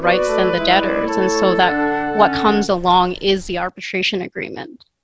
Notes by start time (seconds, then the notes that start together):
0.00 B3 F#4 B4 D5
0.26 A3
0.55 G#3 E4 E5
0.80 D5
1.06 A3 A4 C#5
1.60 D3 D4 F#5
2.13 C#4